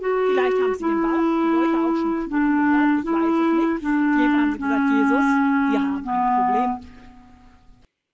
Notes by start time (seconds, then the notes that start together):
0.00 F#4
0.79 E4
2.29 D4
3.03 E4
3.80 D4
4.57 C#4
6.03 B3